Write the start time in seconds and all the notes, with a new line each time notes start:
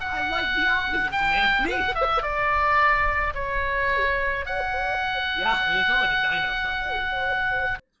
0.00 F#5
1.11 G5
1.70 F#5
1.94 E5
2.22 D5
3.34 C#5
4.45 F#5